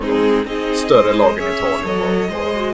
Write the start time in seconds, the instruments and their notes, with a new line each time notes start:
0.00 cello G#3, viola C4, violin D#4 G#4
0.45 cello C4, viola D#4, violin G#4 D#5
0.92 cello G#3, viola G#4, violin C5
1.37 cello C#4, violin C#5 E5
1.83 cello F#3, viola A4, violin D#5
2.29 cello G#3, viola G#4, violin C5
2.55 viola F#4